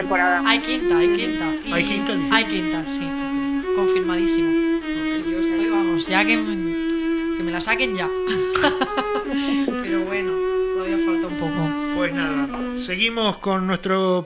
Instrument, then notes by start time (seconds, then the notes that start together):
viola
0.01 C#4
0.61 D#4
0.80 F4
1.19 D#4
1.64 C#4
2.42 D#4
2.82 C#4
3.63 F#4
4.03 E4
4.81 D#4
5.23 E4
6.06 D#4
6.44 E4
7.68 F#4
8.86 G#4
9.25 C#4
9.69 B3
9.86 E4
10.07 F#4
10.85 E4
11.29 D4
12.09 C#4
12.48 B3